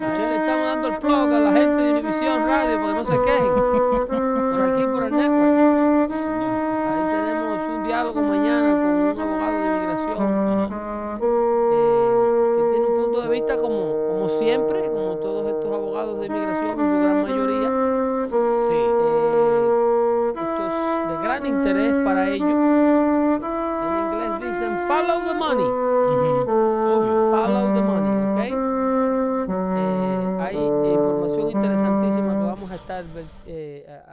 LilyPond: \new Staff \with { instrumentName = "bassoon" } { \time 4/4 \tempo 4 = 59 dis'4 d'4 dis'4 b4 | c'4 d'4 dis'2 | d'4 dis'4 g8 gis8 ais4~ | ais4 dis2. |
dis'8 d'8 c'4 ais2 | e'4 cis'4 d'4 e'4 | f'4 b4 a4 g4 | c'4 fis4 d4 g4 | }